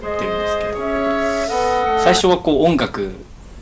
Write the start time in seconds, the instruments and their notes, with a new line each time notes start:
0.00 bassoon G#3, clarinet G#4, oboe C5, flute D#5
0.73 bassoon C#4, oboe C#5
0.79 flute E5
1.47 bassoon B3, clarinet A4, oboe D#5, flute F#5
1.85 bassoon A3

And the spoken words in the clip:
てるんですけど最初はこう音楽